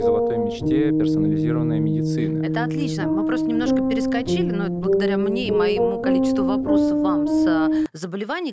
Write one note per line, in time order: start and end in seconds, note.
0.00 0.61 A#3
0.61 3.01 D#3
3.01 3.61 D#4
3.65 4.26 C4
4.26 4.84 F3
4.84 5.44 G3
5.47 5.76 G#3
5.76 6.03 A#3
6.03 6.63 C4
6.66 7.25 D4
7.25 7.85 D#4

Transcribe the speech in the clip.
золотой мечте персонализированная медицина. Это отлично. Мы просто немножко перескочили, но это благодаря мне и моему количеству вопросов вам с а, заболеваний,